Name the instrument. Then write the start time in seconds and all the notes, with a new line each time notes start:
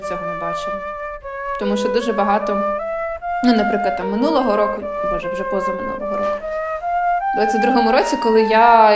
flute
0.00 D5
1.22 C#5
1.60 B4
1.99 C#5
2.39 D5
2.78 E5
3.20 F5
4.00 A#4
4.38 C5
4.81 D5
5.21 C5
5.99 D5
6.39 D#5
6.80 F5
7.20 G5
7.99 A#5
8.37 A5